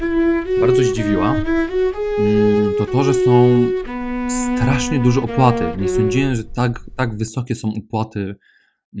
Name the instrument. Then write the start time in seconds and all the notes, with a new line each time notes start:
viola
0.00 E4
0.46 F#4
0.97 D#4
1.45 E4
1.68 F#4
1.93 G#4
2.87 F#4
3.86 B3
5.27 A#3
5.80 F#3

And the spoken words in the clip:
bardzo zdziwiła, mm, to to, że są strasznie duże opłaty. Nie sądziłem, że tak, tak wysokie są opłaty